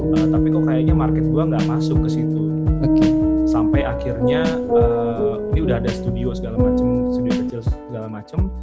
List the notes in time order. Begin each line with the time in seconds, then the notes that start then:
0.00 D#3
2.80 D#4
3.72 C#4
4.20 B3
4.68 A#3
5.17 G#3
5.62 F#3
6.56 B3